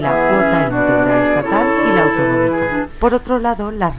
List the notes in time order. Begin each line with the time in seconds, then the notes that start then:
0.00 E3 B3 G#4 E5
0.34 C#4
0.68 B2 D4 F#4 D5
1.07 G#4
1.41 C#3 E4 A4 C#5
1.74 D3
2.14 E3 B4
2.51 G#4
2.68 D4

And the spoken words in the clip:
la cuota íntegra estatal y la autonómica. Por otro lado, las